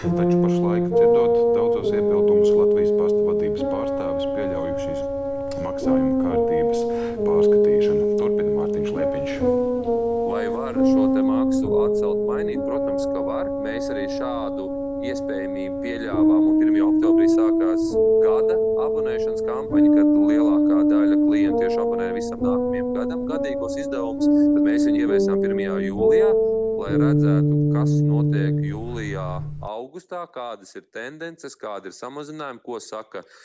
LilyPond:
\new Staff \with { instrumentName = "tuba" } { \time 4/4 \tempo 4 = 67 f4 ais4 gis2 | cis'2~ cis'8 c'8 ais4 | gis2 cis'8 b8 ais4 | c'4 gis4 cis'2~ |
cis'2 dis'4 e'4 | a2 d'2 | ais4 b4 cis'4 d'4 | g4 a4 d2 | }